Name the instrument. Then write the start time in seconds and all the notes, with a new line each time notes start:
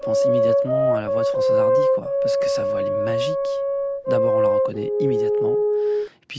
horn
0.00 C#5
0.66 D#5
1.04 C#5
1.33 C5
2.02 C#5
4.04 C5
4.73 G#4